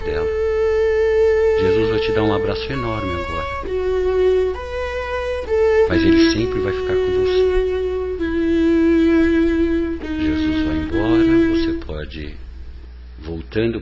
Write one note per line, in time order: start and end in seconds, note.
0.00 2.73 A4
2.73 3.64 C#5
3.66 4.54 F#4
4.54 5.45 B4
5.46 5.90 A4
5.90 6.36 E4
6.38 8.18 F#4
8.18 10.00 E4
10.02 10.91 D#4
10.91 11.82 E4